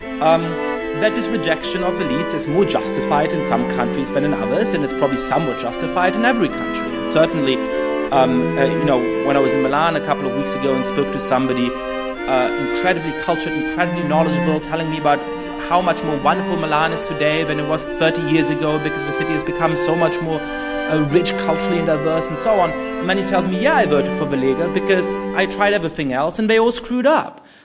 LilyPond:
<<
  \new Staff \with { instrumentName = "violin" } { \time 4/4 \tempo 4 = 74 e''2 d''4 c''4~ | c''4 b'4 e''4 d''4 | e''8 d''8 c''4 b'4 c''4 | d''2 dis''4 f''4 |
g''4 a''4 ais''2~ | ais''2 a''4 g''4 | a''4 g''4 f''4 e''4~ | e''4 d''4 b'2 | }
  \new Staff \with { instrumentName = "violin" } { \time 4/4 a'2 b'4 a'4~ | a'4 g'2 f'4 | e'4. fis'8 gis'4 a'4 | b'2 c''4 ais'4~ |
ais'4 c''4 ais'4 d''4~ | d''2.~ d''8 c''8~ | c''4 d''4 b'4 c''4~ | c''8 b'8 a'4 g'2 | }
  \new Staff \with { instrumentName = "viola" } { \time 4/4 c'8 d'8 e'4 f'8 e'4. | d'2 c'2 | b4 c'8 d'8 e'2 | g'2. f'4 |
dis'2 d'2 | g'2 f'4 g'4 | f'4 d'4 g'2 | c'4 d'2. | }
  \new Staff \with { instrumentName = "cello" } { \time 4/4 a8 b8 c'4 gis4 a8 g8 | fis4 g4 c'2 | gis4 a4 e4 a4 | g2 c'4 d'4 |
dis'4 f4 ais4. a8 | g8 a8 ais8 c'8 d'4 e'4 | f'4 b4 g4 c'8 b8 | a8 g8 fis4 g2 | }
>>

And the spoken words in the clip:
um, that this rejection of elites is more justified in some countries than in others, and it's probably somewhat justified in every country. And certainly, um, uh, you know, when I was in Milan a couple of weeks ago and spoke to somebody uh, incredibly cultured, incredibly knowledgeable, telling me about how much more wonderful Milan is today than it was 30 years ago because the city has become so much more uh, rich culturally and diverse and so on. And then he tells me, yeah, I voted for the Lega because I tried everything else and they all screwed up.